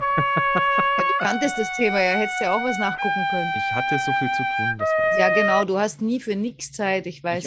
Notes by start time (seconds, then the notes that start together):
0.00 C#5
1.19 F#5
2.98 G5
4.79 D#5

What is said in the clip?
Ja, du kanntest das Thema ja, hättest ja auch was nachgucken können. Ich hatte so viel zu tun, das weiß Ja, ich. genau, du hast nie für nichts Zeit, ich Ich weiß.